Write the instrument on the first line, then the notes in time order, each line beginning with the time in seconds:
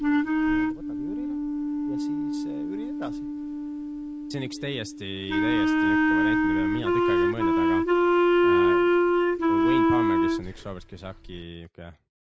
clarinet
0.00 D4
0.23 D#4
0.72 D4
5.29 D#4
6.83 F4
7.37 E4
7.85 F4
9.38 E4